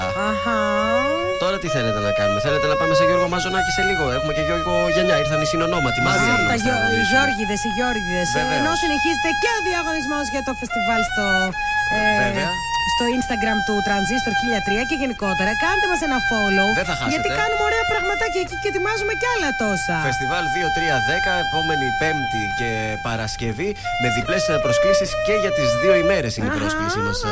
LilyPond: \new Staff \with { instrumentName = "violin" } { \time 4/4 \tempo 4 = 73 cis''2 dis''4 cis''4 | fis''4 dis''2 f''4 | g''4 gis''2.~ | gis''4 f''8 fis''8 gis''4 ais''4 |
g''2~ g''8 gis''4 g''8~ | g''8 f''2 g''4.~ | g''1~ | g''4 f''8 dis''8 d''8 dis''8 d''4 | }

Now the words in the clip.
Αχα. Τώρα τι θέλετε να κάνουμε, Θέλετε να πάμε σε Γιώργο Μαζονάκη σε λίγο; Έχουμε και Γιώργο Γενιά, ήρθαν οι συνονόματοι μαζί. Α, να τα μας Γιώ- οι τραγουδήσουν. Γιώργιδες, οι Γιώργιδες. Βεβαίως. Ενώ συνεχίζεται και ο διαγωνισμός για το φεστιβάλ στο. Ε, Βέβαια. στο Instagram του Transistor 1003 και γενικότερα. Κάντε μας ένα follow. Δεν θα χάσετε. Γιατί κάνουμε ωραία πραγματάκια εκεί και ετοιμάζουμε και άλλα τόσα. Φεστιβάλ 2-3-10, επόμενη Πέμπτη και Παρασκευή, με διπλές προσκλήσεις και για τις δύο ημέρες είναι η Αχα, πρόσκλησή μας.